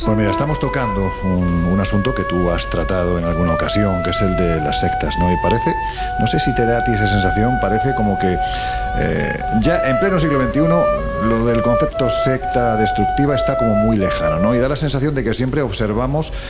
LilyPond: \new Staff \with { instrumentName = "flute" } { \time 4/4 \tempo 4 = 131 e'4 b'2 cis''4~ | cis''2. d''4 | e''2 fis''4 a''4~ | a''4 fis''2.~ |
fis''1 | gis''8 fis''8 e''4 cis''4 d''4 | cis''4 d''4 e''4 fis''4~ | fis''4 e''4. d''4. | }